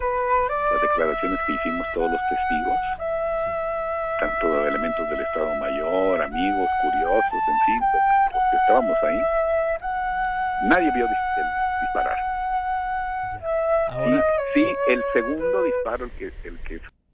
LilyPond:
\new Staff \with { instrumentName = "flute" } { \time 4/4 \tempo 4 = 121 b'4 d''4 e''2 | fis''2 e''2~ | e''1~ | e''8. fis''4. g''8 a''4 g''16~ |
g''8. fis''4 e''2 fis''16~ | fis''1~ | fis''2. e''4 | dis''4 cis''2 b'4 | }